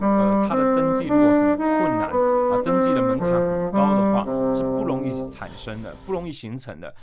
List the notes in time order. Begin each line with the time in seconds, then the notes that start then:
0.00 G3
0.49 C4
1.07 D4
1.58 D#4
2.10 B3
2.65 C4
3.19 F3
3.71 G3
4.23 C3